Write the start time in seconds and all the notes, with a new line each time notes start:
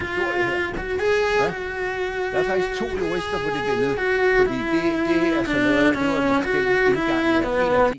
0.00 F4
0.77 F#4
0.99 G#4
1.48 F#4
2.98 G#4
3.97 F#4
4.46 E4
5.46 D4
5.94 C#4
6.44 F#4
6.94 E4
7.43 B3